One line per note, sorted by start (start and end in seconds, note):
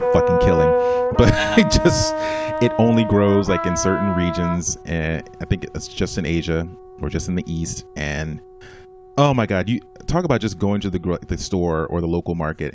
0.00 1.14 B3
1.14 3.45 D#4
3.47 4.59 E4
4.59 12.67 F#4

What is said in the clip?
fucking killing, but Uh-huh. it just it only grows like in certain regions, and I think it's just in Asia or just in the East. And oh my god, you talk about just going to the the store or the local market